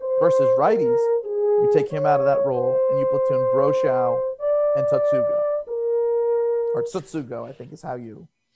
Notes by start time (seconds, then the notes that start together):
0.00 C5
0.64 A#4
1.23 G#4
1.89 C#5
2.53 C5
4.39 D5
5.67 A#4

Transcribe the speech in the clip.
versus righties, you take him out of that role and you platoon Brosseau and Tsutsugo. Or Tsutsugo, I think is how you